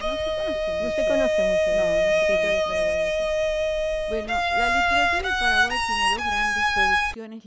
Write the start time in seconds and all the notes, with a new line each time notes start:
0.00 D#5
4.27 F5
5.23 F#5
5.70 A#5
6.18 G#5